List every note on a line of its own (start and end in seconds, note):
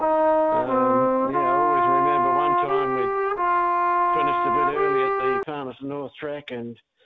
0.00 0.66 D#4
0.66 1.32 C4
1.32 2.67 F4
2.67 3.36 G4
3.36 4.73 F4
4.75 5.43 G4